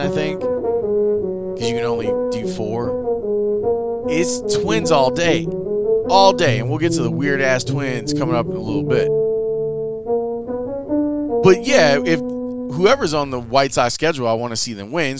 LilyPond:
\new Staff \with { instrumentName = "tuba" } { \time 4/4 \tempo 4 = 149 fis4 b8 ais8 gis4 fis4 | ais4 b4 fis4 b8 ais8 | gis4 ais4 b4 gis8 e8 | b4 e8 fis8 gis8 a8 b4 |
b,4 e4 fis4 cis4 | d8 e8 fis8 d8 a2~ | a4 ais4 b8 cis'8 d'4 | ais4 b2. | }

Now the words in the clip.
I think because you can only do four it's twins all day, all day. And we'll get to the weird ass twins coming up in a little bit. But yeah, if whoever's on the White Sox schedule, I want to see them win.